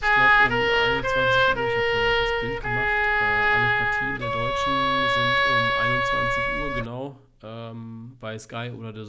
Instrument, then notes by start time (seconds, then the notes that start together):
oboe
0.01 G#4
0.49 A#4
1.03 C5
1.55 A#4
2.63 G#4
4.20 C#5